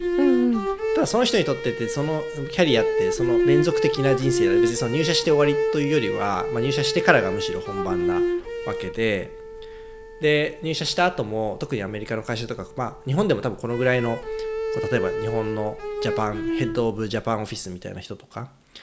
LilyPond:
\new Staff \with { instrumentName = "viola" } { \time 4/4 \tempo 4 = 114 f'4 g'8 a'8 ais'2~ | ais'4 a'4 f'4 a'8 g'8 | f'4 ais'4 a'4 ais'4 | a'2~ a'8 g'8 f'4 |
ais'4 a'2.~ | a'1~ | a'2 b'4 a'4~ | a'2 gis'4 e'4 | }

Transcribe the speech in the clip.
うんうん。ただその人にとってってそのキャリアってその連続的な人生だ別にその入社して終わりというよりは、まあ、入社してからがむしろ本番なわけでで入社した後も特にアメリカの会社とか、まあ、日本でも多分このぐらいのこう例えば日本のジャパンヘッド・オブ・ジャパンオフィスみたいな人とか、